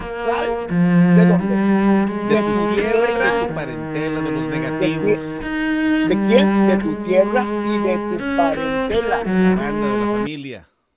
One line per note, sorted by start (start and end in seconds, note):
0.00 0.68 A#3
0.70 1.40 F3
1.40 2.07 G3
2.07 2.77 G#3
2.80 3.49 A#3
3.49 5.41 D#3
5.41 6.10 D#4
6.10 6.80 G3
6.81 8.19 G#3
8.19 8.54 C#4
8.55 8.90 C4
8.93 9.25 A#3
9.25 9.57 F#3
9.57 10.27 G#3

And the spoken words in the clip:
sal de dónde? De, De tu, tu tierra, y de tu parentela, de los negativos, ¿De quién? De tu tierra y de tu parentela. de la banda, de la familia.